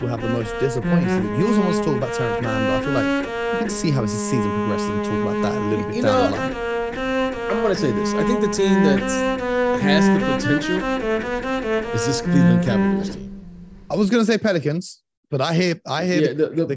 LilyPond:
\new Staff \with { instrumentName = "cello" } { \time 4/4 \tempo 4 = 147 cis'8 c'8 ais4 f8 fis8 gis4~ | gis4 ais4 c'4 cis'4 | ais4 gis2.~ | gis2. cis'8 c'8 |
ais4 c'4 ais4 gis4~ | gis4 g4 c'4 b4 | g4 c'8 d'8 dis'8 c'8 a8 b8 | c'8 a8 ais4 f4 g4 | }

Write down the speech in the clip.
will have the most disappointing season? He also wants to talk about Terance Mann, but I feel like we can see how his season progresses and talk about that a little bit you down know, the line. I'm going to say this. I think the team that has the potential is this Cleveland Cavaliers team. I was going to say Pelicans, but I hate I hate Yeah, the, the, the